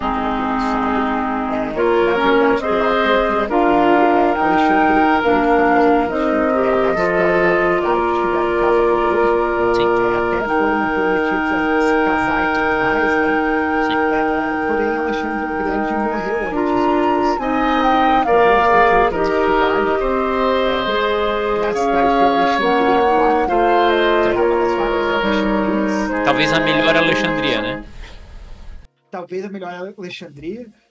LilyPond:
<<
  \new Staff \with { instrumentName = "flute" } { \time 4/4 \tempo 4 = 69 gis'2 cis''4 dis''4 | f''4 g''4 f''4 dis''4~ | dis''4 d''2. | g''1~ |
g''2~ g''8 gis''8 ais''4 | gis''8 g''8 f''4 dis''2~ | dis''4 f''4 fis''4 f''8 dis''8 | cis''2 c''2 | }
  \new Staff \with { instrumentName = "oboe" } { \time 4/4 dis'2 ais'4 c''4 | ais'1 | a'4 ais'2.~ | ais'1~ |
ais'1 | dis''4 d''4 ais'4 c''4~ | c''4 cis''2 c''4 | ais'2 gis'2 | }
  \new Staff \with { instrumentName = "clarinet" } { \time 4/4 c'2 f'8 cis'8 gis'4 | f'4 dis'4 d'4 dis'8 g'8 | f'1 | dis'1~ |
dis'2. f'4 | dis'4 ais'8 gis'8 g'2 | gis'2 cis'8 dis'8 f'4~ | f'4 dis'2. | }
  \new Staff \with { instrumentName = "bassoon" } { \time 4/4 gis2 ais4 c'4 | d'4 dis'4 ais4 c'4 | f4 ais2 ais,4 | dis1~ |
dis2 dis'4 d'4 | c'4 ais4 dis'4 c'4 | gis4 cis'4 ais4 a4 | ais8 gis8 g4 gis2 | }
>>